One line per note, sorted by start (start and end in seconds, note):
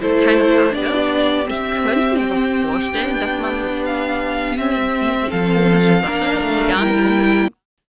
0.00 0.74 A3
0.00 0.70 E4
0.00 0.74 A4
0.00 0.74 C5
0.70 1.47 B3
0.70 1.43 D4
0.70 5.29 G4
0.70 1.47 D5
1.45 2.91 C4
1.45 2.92 C4
1.45 2.18 E5
2.18 3.82 G5
2.92 4.56 B3
2.92 4.57 D4
3.85 4.57 F5
4.56 5.30 C4
4.56 6.03 C4
4.56 5.30 E5
5.29 6.03 F3
5.29 6.02 A4
5.29 6.75 F5
6.03 6.40 A#3
6.03 6.78 D4
6.03 7.48 A#4
6.40 6.75 A3
6.75 7.48 G3
6.75 7.48 E4
6.75 7.48 G5